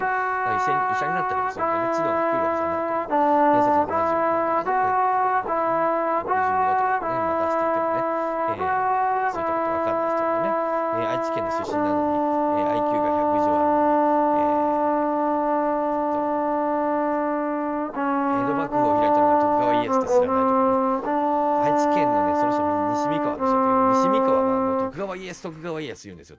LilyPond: \new Staff \with { instrumentName = "trombone" } { \time 4/4 \tempo 4 = 77 fis'2 e'2 | d'4 e'4 fis'4 e'4 | fis'4 e'2 fis'4 | e'2. d'4~ |
d'1~ | d'2. cis'4 | d'4. c'16 b16 c'4 d'4~ | d'2 c'2 | }